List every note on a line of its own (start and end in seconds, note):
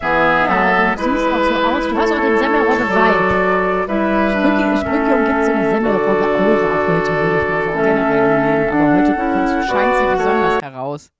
0.00 0.48 E3
0.00 0.97 B3
0.00 0.48 G#4
0.00 0.96 E5
0.48 0.95 F#3
0.48 0.96 A4
0.95 1.92 G#3
0.95 2.91 E4
0.95 1.93 B4
0.95 1.95 B4
1.92 2.87 A3
1.92 3.87 A4
1.92 2.90 C#5
2.87 3.84 F#3
2.87 3.88 F#4
2.87 3.87 D5
3.87 4.84 G3
3.87 4.33 E4
3.87 4.84 B4
3.87 5.81 E5
4.33 4.81 D4
4.81 5.80 A3
4.81 5.78 C#4
4.81 9.67 A4
5.80 7.73 D3
5.80 7.73 F#4
5.80 7.76 D5
7.73 8.69 A3
7.73 8.70 C#4
7.73 8.71 E5
8.69 9.16 D4
8.69 9.17 D4
8.69 10.60 F#5
9.16 9.64 C#4
9.16 9.65 E4
9.67 10.16 B3
9.67 10.60 F#4
9.67 10.16 D5
10.17 10.60 A3
10.17 10.60 C#5